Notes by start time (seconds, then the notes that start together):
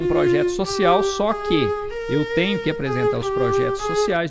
0.00 F4
0.64 G4
1.29 G#4
1.90 A#4
2.85 G#4
3.22 G4
3.79 G#4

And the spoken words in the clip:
um projeto social, só que eu tenho que apresentar os projetos sociais